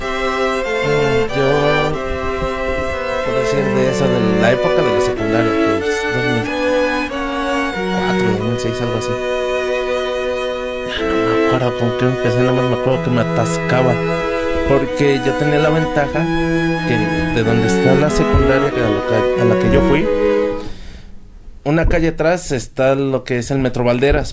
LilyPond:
<<
  \new Staff \with { instrumentName = "violin" } { \time 4/4 \tempo 4 = 93 e''4 f''4 g''4 e''4~ | e''2 d''2 | e''4 fis''4 gis''4 fis''4~ | fis''4 dis''2.~ |
dis''4 e''4 dis''2 | e''2. fis''4~ | fis''4 gis''2 fis''4 | e''4 dis''4 cis''4 b'4 | }
  \new Staff \with { instrumentName = "violin" } { \time 4/4 c''2 d''4 c''4~ | c''2. b'4 | a'2 b'4 cis''4 | ais'4 b'2.~ |
b'4 a'4 b'2~ | b'1~ | b'2. a'4 | gis'4 fis'8 b'4 ais'8 gis'4 | }
  \new Staff \with { instrumentName = "viola" } { \time 4/4 g'4 a'4 g'2~ | g'4 a'2 fis'4 | e'4 d'2 cis'4 | fis'1~ |
fis'4 e'4 fis'2 | gis'2. dis'4~ | dis'4 e'4 dis'4 cis'4 | b8 cis'8 dis'8 fis'4 e'8 dis'4 | }
  \new Staff \with { instrumentName = "cello" } { \time 4/4 c'4 a4 b4 c'4~ | c'8 b8 a8 g8 fis4 b4 | cis'4 d'4 b4 ais4 | fis4 b2.~ |
b4 c'4 b2 | e2 e'4 b4~ | b4 e2 fis4 | gis8 ais8 b4 fis4 gis4 | }
>>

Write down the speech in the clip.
Mm, Yo, por decir de eso, de la época de la secundaria, que es 2004, 2006, algo así. Ya no me acuerdo con qué empecé, nada más me acuerdo que me atascaba. Porque yo tenía la ventaja que de donde está la secundaria que a, lo que- a la que yo fui, una calle atrás está lo que es el Metro Valderas.